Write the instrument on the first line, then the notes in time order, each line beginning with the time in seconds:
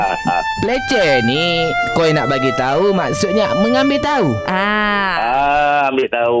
violin
0.00 A5
0.69 G5
1.34 F5
1.99 E5
2.69 D5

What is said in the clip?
Ah, ah. Peleceh ni kau yang nak bagi tahu maksudnya mengambil tahu. Ah. Ah, ambil tahu.